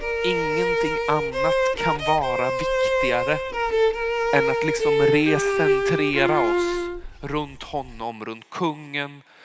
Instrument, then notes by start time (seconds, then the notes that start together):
violin
0.00 A#4
1.32 C5
1.76 A#4
1.98 D#5
2.21 C5
3.52 A#4
3.72 A4
3.93 A#4
4.79 A4
5.25 G4
6.14 F4